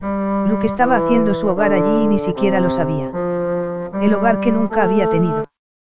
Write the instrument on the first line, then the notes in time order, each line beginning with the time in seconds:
bassoon
0.01 G3
0.78 E3
1.55 D3
2.34 C3
3.12 F3
3.92 G3
4.69 A3